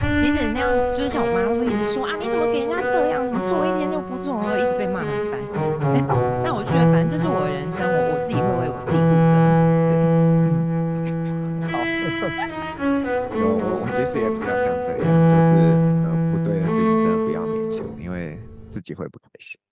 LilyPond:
\new Staff \with { instrumentName = "double bass" } { \time 4/4 \tempo 4 = 108 d'4 b4 ais4 gis4 | ais4 b4 fis2 | b4 gis4 dis8 cis8 b,4 | e4 fis4 b4 b,4 |
e1~ | e4 e'4. dis'8 cis'8 b8 | a8 fis8 b8 a8 b4 e4~ | e2 a2 | }